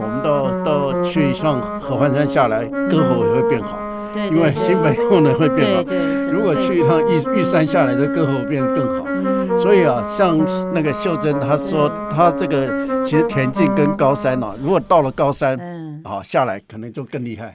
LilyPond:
\new Staff \with { instrumentName = "bassoon" } { \time 4/4 \tempo 4 = 133 gis4 fis4 f8 fis8 gis4 | cis2 cis'8 c'8 ais4 | gis2 a4 ais4 | c'4 cis'4. c'8 ais4 |
c'4 cis'2 c'4 | cis'8 c'8 ais4 gis4 fis4 | gis4 cis4 gis4 cis4 | cis'8 c'8 ais8 gis8 g4 gis4 | }